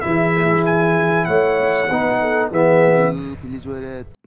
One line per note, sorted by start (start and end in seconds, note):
0.00 1.28 E3
0.00 1.87 E4
0.00 1.26 G#4
0.00 0.62 E5
0.65 1.25 G#5
1.25 1.90 A3
1.25 1.88 C#5
1.25 2.48 F#5
1.89 2.51 B3
1.89 2.52 D#4
1.89 2.19 B4
2.20 2.50 A4
2.50 3.13 E3
2.50 3.14 B3
2.50 3.12 G#4
2.50 3.15 E5